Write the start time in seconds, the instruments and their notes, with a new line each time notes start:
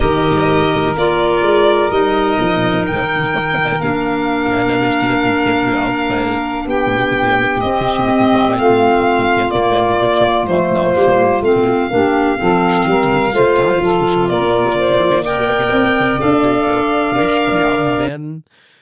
0.00 tuba D#3, clarinet G4, saxophone A#4, violin D#5
0.95 tuba A#3, clarinet F4, violin D5
1.42 tuba G#3
1.90 tuba G3, clarinet D#4, violin D#5
2.40 tuba F3
2.86 tuba D#3, violin G5
3.79 tuba A#3, clarinet D4, violin F5
6.65 tuba B3, saxophone G4, violin G5
7.60 clarinet C4, tuba C4, violin D#5
8.57 tuba A3, saxophone F4, violin F5
9.50 clarinet A#3, tuba A#3, violin D5
10.46 tuba F3, clarinet A3, violin C5
10.94 tuba G3, clarinet A#3
11.40 tuba A3, clarinet C4, violin F5
11.90 tuba A#3, clarinet D4, saxophone G4
12.36 tuba F3, clarinet C4, saxophone A4
12.85 tuba G3, saxophone A#4
13.32 tuba A3, clarinet F4, saxophone C5
13.81 tuba F3, saxophone A4
14.28 tuba A#3, saxophone A#4, violin D5
14.78 saxophone C5
15.22 clarinet A#4, saxophone D5, violin G5
15.71 tuba C4
16.19 tuba D4, clarinet A4, violin F5
17.14 clarinet A#4